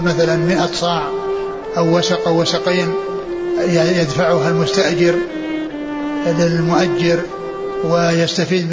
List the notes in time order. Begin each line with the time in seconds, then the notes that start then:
0.00 F4
0.81 G4
1.62 A4
2.43 G4
3.26 F4
4.05 G4
4.88 F4
5.27 D#4
5.71 D4
6.46 F4
7.29 G4